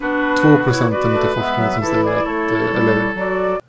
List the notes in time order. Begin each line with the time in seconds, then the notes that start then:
0.00 B3 D4 F#4 B4
0.68 E4 C#5
0.90 F#4 B4 D5
1.13 A3
1.34 G#3 B3 E5
1.56 F#3
1.80 E3 E4 A4
2.03 G#4 D5
2.24 A3 A4 C#5
2.71 G3
3.14 F#3 F#4 D5